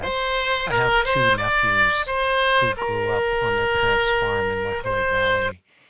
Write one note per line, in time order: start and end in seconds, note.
0.02 0.70 C5
0.70 1.04 A#4
1.04 1.37 C5
1.37 2.06 D5
2.06 2.75 C5
2.76 4.83 A#4
4.84 5.52 C5